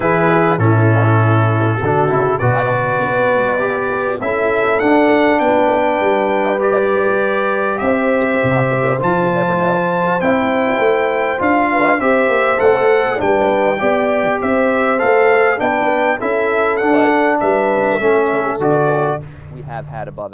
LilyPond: <<
  \new Staff \with { instrumentName = "trumpet" } { \time 4/4 \tempo 4 = 100 b'4 a'2. | d''2. e''4 | fis''4 g''2 d''4~ | d''4 e''2 a''4~ |
a''4 g''2 f''4 | e''4 fis''4 g''2 | e''4 f''4 g''4 e''4 | fis''4 e''2 d''4 | }
  \new Staff \with { instrumentName = "horn" } { \time 4/4 gis'4 e'2 fis'4 | b'2. a'4~ | a'4 b'2.~ | b'4 c''2.~ |
c''2.~ c''8 b'8 | c''2 b'4 d''4 | c''2 b'4 a'4~ | a'4 b'4 a'2 | }
  \new Staff \with { instrumentName = "trombone" } { \time 4/4 e'4 cis'2 d'8 e'8 | fis'2 g'4 e'4 | d'2. g'4~ | g'2. f'4~ |
f'4 e'2 f'4 | g'4 a'4 d'4 g'4~ | g'4 a'4 d'4 e'4 | d'2 cis'4 fis'4 | }
  \new Staff \with { instrumentName = "tuba" } { \time 4/4 e4 a,2 d8 cis8 | b,4 b2 cis'4 | d'4 b4 g2~ | g4 c'4 c4 f4~ |
f4 c'4 a4 d'4 | c'8 ais8 a4 g4 b4 | c'4 a4 b4 cis'4 | d'4 g4 a4 d4 | }
>>